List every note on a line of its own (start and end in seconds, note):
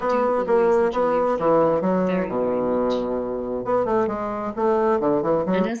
0.00 0.44 B3
0.46 0.92 A#3
0.92 1.38 B3
1.39 1.81 E3
1.81 2.26 F#3
2.28 3.64 B2
3.64 3.85 B3
3.85 4.07 A3
4.07 4.52 G#3
4.56 5.00 A3
5.00 5.22 D3
5.22 5.45 E3
5.45 5.68 F#3